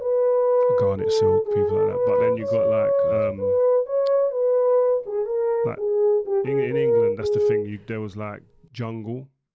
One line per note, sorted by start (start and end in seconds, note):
0.00 0.96 B4
0.97 1.45 A4
1.45 1.68 G#4
1.68 1.90 A4
1.90 2.38 B4
2.39 3.35 C#5
3.38 3.86 B4
3.86 4.31 C#5
4.31 5.03 B4
5.06 5.25 G#4
5.25 5.73 A#4
5.76 6.24 G#4
6.25 6.44 G4
6.44 6.68 G#4
6.70 7.18 A#4
7.19 7.67 G#4